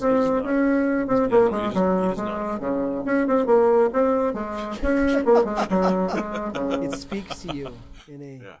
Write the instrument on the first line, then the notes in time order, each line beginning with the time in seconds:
bassoon
0.00 C4
0.43 C#4
1.07 C4
1.30 A#3
1.50 G#3
1.74 F#3
2.16 G#3
2.59 C#3
3.05 C#4
3.27 C4
3.46 A#3
3.92 C4
4.33 G#3
4.82 C#4
5.25 A#3
5.44 G#3
5.70 F#3
6.12 G#3
6.53 C#3